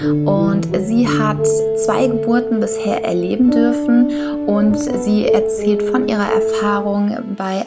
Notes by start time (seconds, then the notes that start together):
0.00 D3
0.34 E3
0.69 F#3
1.04 D3
1.36 A3
3.48 D4
4.52 C#4
4.70 D4
4.87 B3
5.24 A3
5.57 G#3
6.27 A3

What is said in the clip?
Und sie hat zwei Geburten bisher erleben dürfen und sie erzählt von ihrer Erfahrung bei